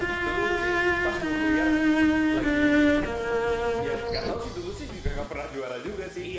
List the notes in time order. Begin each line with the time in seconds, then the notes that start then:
0.00 F4
1.20 D#4
2.42 D4
3.04 A#3